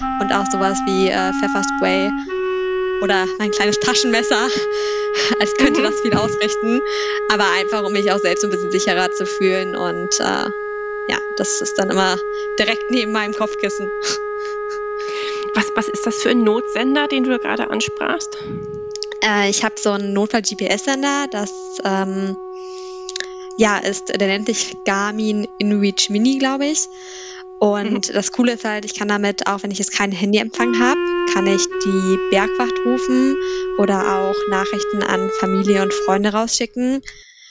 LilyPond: \new Staff \with { instrumentName = "clarinet" } { \time 4/4 \tempo 4 = 53 c'4 cis'4 fis'4 gis'4~ | gis'1~ | gis'1~ | gis'1~ |
gis'2 fis'2~ | fis'1~ | fis'2. f'4 | fis'2 gis'4 a'8 gis'8 | }